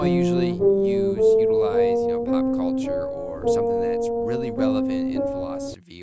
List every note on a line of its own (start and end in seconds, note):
0.00 0.57 F3
0.59 1.16 G3
1.16 1.71 A3
1.71 2.26 A#3
2.26 2.83 C4
2.83 3.40 C#4
3.43 4.56 A#3
4.56 5.14 C4
5.15 5.72 C#4